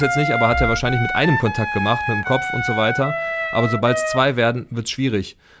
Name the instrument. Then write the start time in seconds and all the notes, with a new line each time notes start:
trumpet
0.00 F5
0.83 F#5
1.22 A5
1.44 G#5
2.24 F#5
3.02 E5
3.85 D#5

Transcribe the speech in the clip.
jetzt nicht, aber hat er wahrscheinlich mit einem Kontakt gemacht, mit dem Kopf und so weiter. Aber sobald es zwei werden, wird es schwierig.